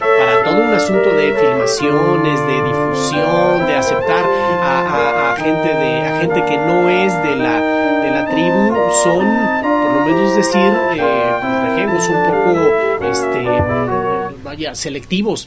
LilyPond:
<<
  \new Staff \with { instrumentName = "trumpet" } { \time 4/4 \tempo 4 = 134 e''4 f''4 e''2 | d''2. g''4~ | g''4 a''2 f''4 | g''2 f''2~ |
f''8 g''2 a''4 ais''8~ | ais''8 a''4 ais''2 a''8~ | a''8 g''2 a''4 f''8 | e''4 fis''8 e''8 d''4 cis''4 | }
  \new Staff \with { instrumentName = "horn" } { \time 4/4 cis''4 d''2 cis''4 | a'2. d''4 | c''2. d''4 | ais'1~ |
ais'2~ ais'8 c''4 d''8~ | d''8 dis''4 d''4 c''4.~ | c''8 d''4 c''8 ais'8 a'4.~ | a'8 g'8 fis'4. gis'8 ais'4 | }
  \new Staff \with { instrumentName = "trombone" } { \time 4/4 a'2 ais'4 a'8 g'8 | f'1 | e'4 f'2. | dis'2 d'2~ |
d'8 dis'2. f'8~ | f'8 dis'4 f'4 g'4 f'8 | e'8 f'4 e'4. d'4 | e'4 cis'4 d'8 e'8 fis'4 | }
  \new Staff \with { instrumentName = "tuba" } { \time 4/4 a4 d'4 g4 a4 | d2 d'8 c'8 b4 | c'8 ais8 a8 g8 f4 ais4 | dis2 ais2~ |
ais8 dis'4 d'4 c'4 ais8~ | ais8 c'4 d'4 e'4 f'8~ | f'8 ais4 c'4 f4 g8 | a4 ais4 b4 fis4 | }
>>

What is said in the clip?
para todo un asunto de filmaciones, de difusión, de aceptar a, gente de a gente que no es de la de la tribu son por lo menos decir eh, pues rejegos un poco este mm, vaya selectivos